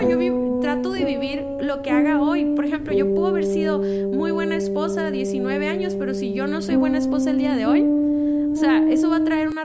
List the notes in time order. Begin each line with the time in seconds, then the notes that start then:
0.00 B3
0.98 C#4
1.88 D4
2.88 G3
6.68 C4
7.64 D4
8.55 D#4